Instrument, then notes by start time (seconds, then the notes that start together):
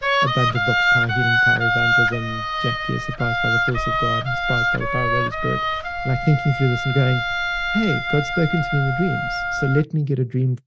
oboe
0.01 C#5
0.26 D#5
0.54 F5
1.08 F#5
1.59 F5
2.11 D#5
3.18 F5
3.73 D#5
4.25 F5
4.79 C#5
5.30 D#5
5.83 F5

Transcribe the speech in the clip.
a bunch of books, Power Healing, Power Evangelism, Jack Deere, Surprised by the Voice of God, and Surprised by the Power of the Holy Spirit, and like thinking through this and going, hey, God's spoken to me in the dreams. So let me get a dream.